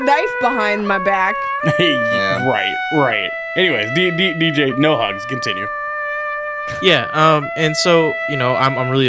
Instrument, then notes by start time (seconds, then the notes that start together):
trumpet
0.00 B4
0.85 C#5
1.60 D5
2.36 F#5
3.11 E5
4.69 D5
7.41 E5